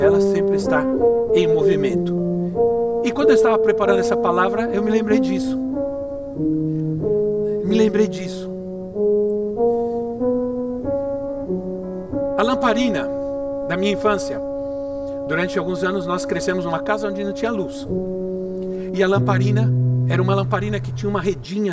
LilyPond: \new Staff \with { instrumentName = "tuba" } { \time 4/4 \tempo 4 = 94 g4 c'8 ais8 a8 g8 f4 | ais4 a4 ais2 | c'4 cis'4 dis4 gis4 | fis2 gis4 ais4 |
b4 cis'4 fis4 cis'4~ | cis'1~ | cis'1 | fis2 b,2 | }